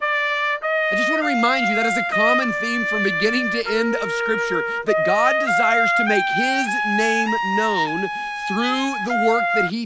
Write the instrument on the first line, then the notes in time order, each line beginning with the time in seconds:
trumpet
0.00 D5
0.62 D#5
1.21 F5
2.11 D#5
2.41 D5
3.65 A#4
4.87 D#5
5.46 F5
6.06 G5
6.66 G#5
7.26 A#5
7.86 G#5
9.09 F5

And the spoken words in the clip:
I just want to remind you that is a common theme from beginning to end of Scripture that God desires to make His name known through the work that He